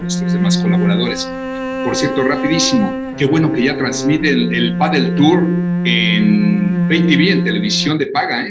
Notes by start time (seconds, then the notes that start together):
0.00 F3
1.05 C4
3.12 C3
4.20 F3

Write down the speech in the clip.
nuestros demás colaboradores. Por cierto, rapidísimo, qué bueno que ya transmite el, el Paddle Tour en Pay TV, en televisión de paga, ¿eh?